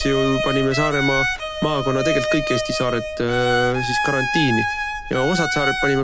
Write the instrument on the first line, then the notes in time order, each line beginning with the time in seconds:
violin
0.00 D#5
0.71 E5
0.91 F#5
1.39 D#5
3.27 F#5
3.74 G#5
5.12 F#5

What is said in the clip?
ju panime Saaremaa maakonna, tegelikult kõik Eesti saared siis karantiini. ja osad saared panime